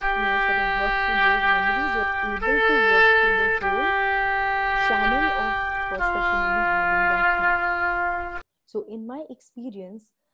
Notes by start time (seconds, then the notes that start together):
0.01 G4
2.41 A4
3.61 G4
5.98 F4